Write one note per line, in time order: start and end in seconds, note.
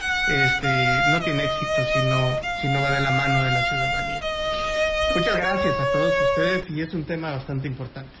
0.00 0.60 F#5
0.63 1.20 F5
1.20 2.40 D#5
2.42 4.21 F5
4.21 5.41 D#5
5.42 6.62 C#5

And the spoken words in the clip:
este, no tiene éxito si no, si no va de la mano de la ciudadanía. Muchas gracias a todos ustedes y es un tema bastante importante.